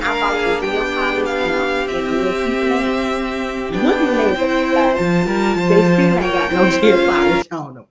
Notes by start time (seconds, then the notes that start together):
0.00 A#3 D4 A#4 F5
0.31 G#4
0.61 B3 G4 G5
1.25 F5
1.86 C4 E5
3.72 B3 D4 G5
4.35 C4 E4 C5
4.93 F3 F4 A5
5.25 G3 A#4
5.55 F3 C5
6.19 A#3 C#5 G5
6.50 C4 E4 C5
6.81 C#4 F4 F5
7.15 A#4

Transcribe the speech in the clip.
I bought some gel polish and a and a little heat lamp. Mhm. What these nails look like? They still ain't got no gel polish on them.